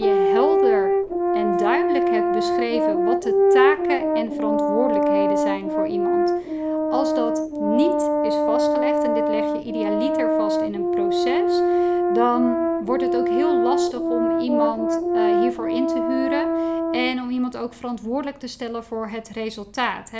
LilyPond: \new Staff \with { instrumentName = "horn" } { \time 4/4 \tempo 4 = 112 g'2 f'2~ | f'4 dis'8 f'8 g'4 f'8 dis'8 | d'2~ d'8 dis'8 f'4 | dis'2 d'2~ |
d'2 dis'2 | f'2. e'4 | f'2 e'4 d'8 e'8 | f'4 e'2. | }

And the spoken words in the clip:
je helder en duidelijk hebt beschreven wat de taken en verantwoordelijkheden zijn voor iemand. Als dat niet is vastgelegd, en dit leg je idealiter vast in een proces, dan wordt het ook heel lastig om iemand uh, hiervoor in te huren. En om iemand ook verantwoordelijk te stellen voor het resultaat.